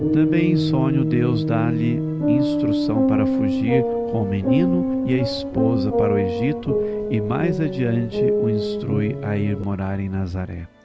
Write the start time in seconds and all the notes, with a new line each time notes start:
0.00 D#3
2.20 D4
2.93 C4
3.67 A#3
4.44 C4
5.16 C#4
5.55 C4
5.90 A#3
6.67 G#3
7.39 F#3
8.11 G#3
8.87 C#3